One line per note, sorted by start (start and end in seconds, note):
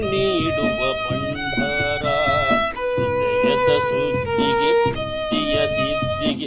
0.02 1.35 D#5
1.35 2.03 F#5
2.04 2.72 E5
2.75 4.25 B4
4.25 4.93 A#4
4.95 6.31 D#5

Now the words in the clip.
ನೀಡುವ ಭಂಡಾರ. ಹೃದಯದ ಸುದ್ದಿಗೆ ಪುತ್ತಿಯ ಸಿದ್ಧಿಗೆ